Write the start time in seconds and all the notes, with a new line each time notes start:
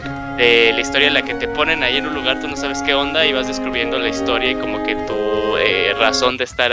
0.00 C#3 C#4 G#4 F5
0.65 C#4
0.96 C4
1.26 A#3 A#4 F#5
1.90 C4 D#4 G#4
2.54 C#4 F5
3.16 G#3 C4 D#5
3.79 A#3 C#4
4.14 G4
4.42 C4 D#4 G#4
5.06 G#3 G#4 C5
5.66 C#4 C#5 F5
5.99 C4